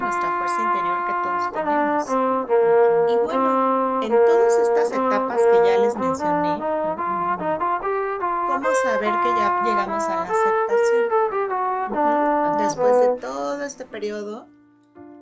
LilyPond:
\new Staff \with { instrumentName = "trombone" } { \time 4/4 \tempo 4 = 146 f'2.~ f'8. dis'16 | d'4 c'4 ais2 | c'2 ais2 | c'4 ais4. c'8 d'4 |
dis'4 f'4 dis'8 f'8 g'4 | f'4 c''4 f'2 | e'4 a'4 ais'4 a'8 g'8 | fis'4 d'2 b4 | }